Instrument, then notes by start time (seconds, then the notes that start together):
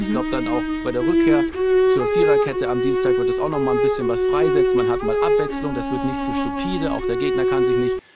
viola
0.01 D#4
0.99 E4
1.54 F#4
1.99 G#4
2.50 F#4
3.51 G#4
4.00 F#4
5.00 G#4
5.49 C#4
6.98 F#4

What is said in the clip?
Ich glaube dann auch bei der Rückkehr zur Viererkette am Dienstag wird es auch noch mal ein bisschen was freisetzen. Man hat mal Abwechslung, das wird nicht zu stupide. Auch der Gegner kann sich nicht